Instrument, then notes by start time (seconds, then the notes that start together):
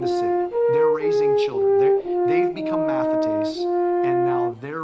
horn
0.00 F4
0.51 A#4
1.00 G#4
1.52 G4
2.04 F4
2.54 D#4
3.55 F4